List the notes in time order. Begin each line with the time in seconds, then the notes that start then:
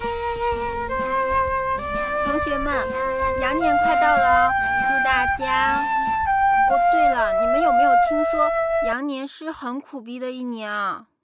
0.00 A#4
0.88 C5
1.78 D5
2.71 C5
3.60 F5
4.47 G5
5.39 A5
6.26 G5
6.70 F5
7.16 E5
7.60 F5
8.05 E5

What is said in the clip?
同学们，羊年快到了哦，祝大家……哦，对了，你们有没有听说羊年是很苦逼的一年啊？